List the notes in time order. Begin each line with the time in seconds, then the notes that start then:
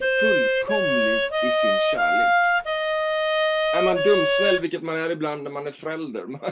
0.00 C5
0.67 C#5
1.30 D#5
1.96 F5
2.64 D#5
3.94 C#5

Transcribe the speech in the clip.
fullkomlig i sin kärlek. Är man dumsnäll, vilket man är ibland när man är förälder,